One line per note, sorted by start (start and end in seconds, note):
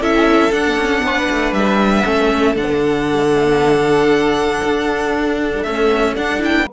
0.00 0.51 C#4
0.00 0.51 E4
0.00 1.03 A4
0.00 0.52 E5
0.51 2.04 D4
0.51 0.76 D4
0.51 1.53 F#5
0.76 1.01 C#4
1.02 1.28 B3
1.02 2.04 B4
1.30 1.52 A3
1.52 2.03 G3
1.52 2.55 E5
2.04 2.55 A3
2.04 2.55 C#4
2.04 6.66 A4
2.55 4.60 D3
2.55 5.63 D4
2.55 5.62 F#5
4.64 5.66 D4
5.62 6.15 A3
5.62 6.17 C#4
5.62 6.14 E5
6.16 6.67 D4
6.16 6.39 D4
6.16 6.42 F#5
6.39 6.64 E4
6.39 6.67 G5